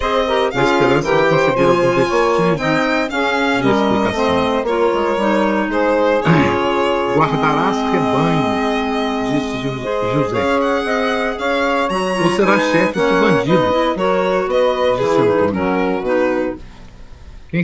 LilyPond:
<<
  \new Staff \with { instrumentName = "violin" } { \time 4/4 \tempo 4 = 116 dis''4 f''4 g''4 gis''4~ | gis''4 g''4 f''4 dis''4~ | dis''4 cis''2 c''4 | cis''2 dis''2~ |
dis''1 | f''8 fis''4. f''4 ais''4 | gis''4 fis''4 dis''4 cis''4 | dis''4 gis'4 ais'4 b'4 | }
  \new Staff \with { instrumentName = "saxophone" } { \time 4/4 c''8 ais'8 gis'4 ais'8 c''4. | cis''4 dis''4 gis'4 ais'4 | c''4 ais'2 gis'4~ | gis'1~ |
gis'2. c''4 | cis''4 dis''4 cis''2 | b'4 cis''4 b'4 ais'4 | b'2 fis'2 | }
  \new Staff \with { instrumentName = "clarinet" } { \time 4/4 gis'8 g'8 f'4 g'4 f'4~ | f'4 dis'4 cis'2 | c'4 f'4 dis'2 | f'2 c'2~ |
c'2. gis'4~ | gis'2. fis'8 f'8 | dis'4 cis'4 dis'8 e'8 fis'4~ | fis'4 e'8 dis'8 cis'4 dis'4 | }
  \new Staff \with { instrumentName = "bassoon" } { \time 4/4 c'4 cis'4 e4 f4 | ais4 c'4 cis'4 g4 | a4 ais8 gis8 g4 gis4 | cis2 gis2~ |
gis1 | cis'4 c'4 cis'4 fis4 | gis4 ais4 b4 fis4 | b4 e4 fis4 b,4 | }
>>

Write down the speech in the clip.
na esperança de conseguir algum vestígio de explicação. Guardarás rebanhos, disse José. Ou serás chefes de bandidos, disse Antônio. Quem